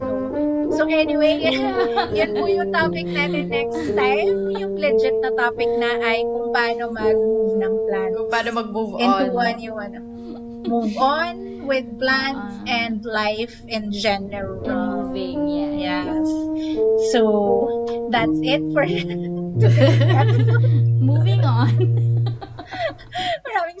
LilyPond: \new Staff \with { instrumentName = "tuba" } { \time 4/4 \tempo 4 = 86 c'8 d'8 dis'8 d'8 c'8 ais8 gis8 g8 | f4 ais8 gis8 g4 a4 | ais2 a2 | ais1~ |
ais1~ | ais4 c'4 d'4 dis'4 | a4 ais4 dis4 f4 | ais,1 | }